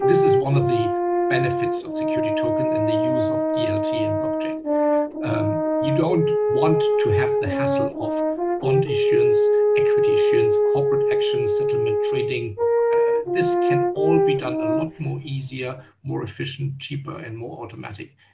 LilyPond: \new Staff \with { instrumentName = "horn" } { \time 4/4 \tempo 4 = 129 g'4 f'2. | dis'1~ | dis'2 d'4 dis'4~ | dis'4 gis'2. |
cis'4 dis'4 f'8 g'8 gis'4~ | gis'1~ | gis'2. ais'4~ | ais'8 f'4. g'4 dis'4 | }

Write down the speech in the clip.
This is one of the benefits of security tokens and the use of DLT and blockchain. Um, you don't want to have the hassle of bond issuance, equity issuance, corporate action, settlement trading. Uh, this can all be done a lot more easier, more efficient, cheaper, and more automatic